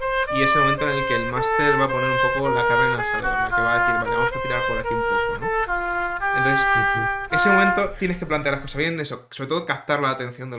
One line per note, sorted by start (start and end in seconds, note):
0.00 0.27 C5
0.27 0.77 D5
0.77 1.31 C5
1.35 1.87 A4
1.87 2.41 C5
2.44 2.97 A#4
2.97 3.22 G#4
3.22 3.49 F#4
3.50 4.04 F4
4.05 4.31 A#4
4.31 4.84 C5
4.84 5.38 A#4
5.41 5.67 A4
5.67 6.19 F4
6.19 7.28 G4
7.30 7.84 F4